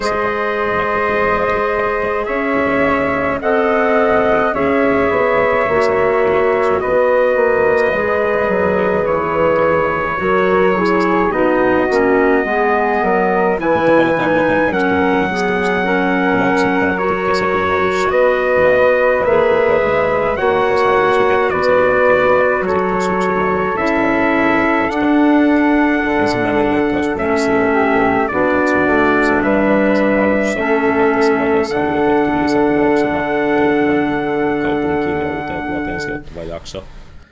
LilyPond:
<<
  \new Staff \with { instrumentName = "trumpet" } { \time 4/4 \tempo 4 = 53 dis''2 e''4 fis''4 | e''2 dis''2 | cis''2 dis''2 | gis''4 fis''2 cis''4 |
dis''4 e''4 fis''4 d''4 | cis''4 e''4 fis''2 | e''4 d''4 e''2 | fis''1 | }
  \new Staff \with { instrumentName = "flute" } { \time 4/4 c''2 cis''4 dis''4 | cis''2 b'2~ | b'4 ais'8 gis'8 fis'4 gis'8 ais'8 | b'4 ais'8 gis'8 ais'2 |
b'2 cis''4 b'4 | a'1~ | a'8 g'8 fis'4 b'4 a'4~ | a'1 | }
  \new Staff \with { instrumentName = "clarinet" } { \time 4/4 gis'2. a'4 | gis'4 fis'2 gis'4~ | gis'4 fis'8 e'8 dis'8 cis'8 b4 | e'8 dis'8 cis'8 b8 cis'4 fis'4~ |
fis'4 gis'4 fis'2~ | fis'4 e'4 d'2 | cis'4 d'2 cis'4 | d'1 | }
  \new Staff \with { instrumentName = "bassoon" } { \time 4/4 gis2 cis'4 c'4 | cis'8 b8 ais4 b8 ais8 gis8 fis8 | e4 fis4 b8 ais8 gis8 fis8 | e4 fis2. |
b4 ais8 gis8 ais4 b4 | fis4 cis'4 d'4 d4 | a4 b8 a8 g4 a4 | d1 | }
>>